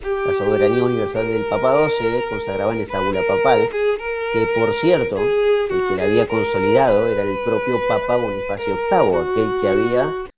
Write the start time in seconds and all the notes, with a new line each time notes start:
0.03 G4
1.15 A#4
2.88 B4
3.13 A#4
3.71 G#4
3.98 A#4
5.16 G#4
5.69 F#4
5.99 G#4
6.28 A#4
6.85 B4
8.57 A#4
9.12 F#4